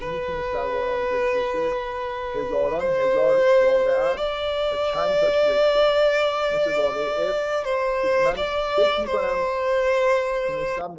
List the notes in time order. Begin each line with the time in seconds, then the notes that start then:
0.00 B4
2.79 C5
4.17 D5
7.64 C5
8.36 D5
9.06 C5